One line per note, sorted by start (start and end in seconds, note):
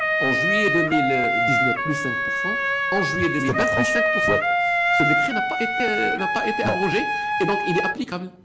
0.00 0.88 D#5
0.90 1.76 F5
1.76 3.52 C#5
3.53 4.41 D#5
4.41 5.29 F5
5.30 6.18 F#5
6.18 7.95 G#5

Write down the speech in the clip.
en juillet 2019 plus 5%, en juillet 2020 pas plus tranche. 5%. Ouais. Ce décret n'a pas été, n'a pas été Non. abrogé et donc il est applicable.